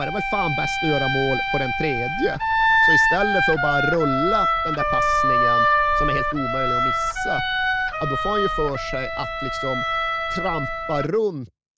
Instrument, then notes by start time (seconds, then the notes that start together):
oboe
0.00 G5
2.39 A5
3.18 G5
3.56 F5
3.99 E5
4.77 D5
6.34 E5
7.14 F#5
7.92 D#5
8.73 E5